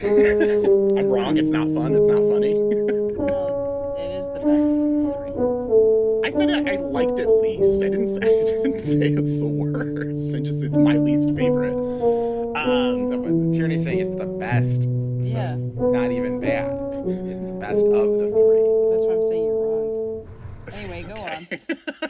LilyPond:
\new Staff \with { instrumentName = "tuba" } { \time 4/4 \tempo 4 = 95 gis4 g4 dis4 gis4~ | gis4 cis'2 d'4 | cis'8 b8 a4 d'8 cis'8 b8 a8 | g4 a4 d2~ |
d4 d'4 b4 ais4 | b4 e4 fis4 b,4~ | b,4 b4 cis'4 fis4 | gis4 a2. | }